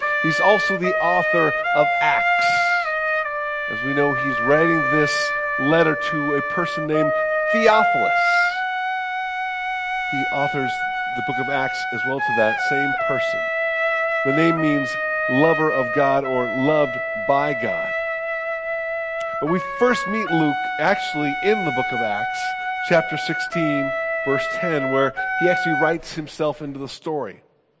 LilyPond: \new Staff \with { instrumentName = "trumpet" } { \time 4/4 \tempo 4 = 74 d''4 dis''4 f''4. dis''8 | d''1~ | d''8 dis''4 f''4 fis''4.~ | fis''2. gis''8 fis''8 |
e''2 dis''2 | e''1 | cis''4 fis''2.~ | fis''4 e''2 fis''4 | }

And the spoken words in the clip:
He's also the author of Acts. As we know, he's writing this letter to a person named Theophilus he authors the book of Acts as well to that same person. The name means lover of God or loved by God. But we first meet Luke actually in the book of Acts, chapter 16, verse 10, where he actually writes himself into the story.